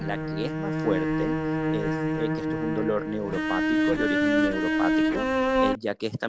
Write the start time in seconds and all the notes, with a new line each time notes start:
0.00 D#3
3.34 D#4
3.95 D4
4.52 D#4
5.15 C4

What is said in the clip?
La que es más fuerte es eh, que esto es un dolor neuropático, de origen neuropático, eh, ya que esta